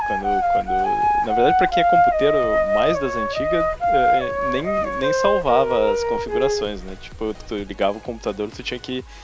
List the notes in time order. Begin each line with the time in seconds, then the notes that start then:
0.00 G#5
0.22 F#5
0.41 F5
0.65 F#5
0.84 G#5
1.27 F#5
1.70 F5
2.11 D#5
2.94 C#5
3.33 D#5
3.80 F5
4.20 C#5
4.63 D#5
4.84 C#5
5.02 C5
5.47 A#4
6.27 G#4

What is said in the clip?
Quando, quando, na verdade, para quem é computeiro mais das antigas, é, é, nem, nem salvava as configurações, né? Tipo, tu ligava o computador, tu tinha que